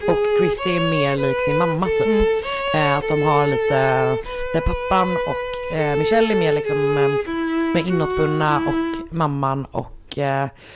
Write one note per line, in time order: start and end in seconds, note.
0.00 0.57 G#4
0.57 1.17 C#5
1.17 1.77 B4
1.84 2.42 A4
2.42 3.01 C#5
3.01 4.22 A4
4.24 5.76 B4
5.77 6.64 A4
6.64 7.25 G#4
7.26 7.87 E4
7.88 8.48 F#4
8.48 9.09 E4